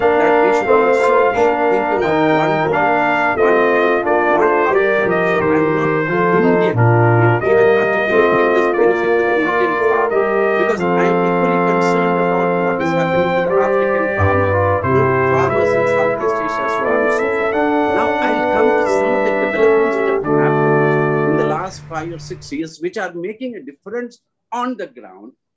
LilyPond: <<
  \new Staff \with { instrumentName = "trumpet" } { \time 4/4 \tempo 4 = 89 f''2. g''4 | f''4 dis''4 d''8 c''8 d''8 dis''8 | c''2 ais'4 dis''4~ | dis''4 d''2 dis''4 |
f''2. g''4 | d''2 c''4 e''4 | cis''4 d''8 e''8 fis''2 | e''2 d''2 | }
  \new Staff \with { instrumentName = "horn" } { \time 4/4 ais'4 c''4 ais'2~ | ais'4 f'2 ais'4~ | ais'4 a'4 f'4 ais'4 | f'2 ais'2 |
a'2. c''4~ | c''4 b'4 g'4 b'4 | a'2. b'4~ | b'4 a'8 g'8 fis'2 | }
  \new Staff \with { instrumentName = "trombone" } { \time 4/4 d'4 c'8 f'8 d'4 dis'4 | d'4 c'4 d'4 g'4~ | g'4 f'8 dis'8 d'4 ais4 | c'4 ais4 f'4 g'4 |
c'1 | g'4. f'8 e'2~ | e'2 d'2~ | d'4 cis'4 a2 | }
  \new Staff \with { instrumentName = "tuba" } { \time 4/4 ais4 a4 ais4 dis4 | ais4 a4 ais8 a8 g8 f8 | dis4 f4 ais,4 g4 | a4 ais4. a8 g4 |
f2. e8 f8 | g4 g,4 c4 gis4 | a4 b8 cis'8 d'8 cis'8 b8 a8 | g4 a4 d2 | }
>>